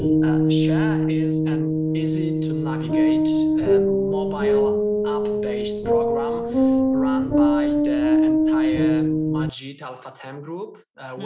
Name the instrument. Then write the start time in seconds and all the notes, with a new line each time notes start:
tuba
0.00 D#3
2.88 D#4
3.65 G3
4.37 G#3
5.85 A#3
6.53 C4
7.30 D4
8.01 D#4
8.74 D#3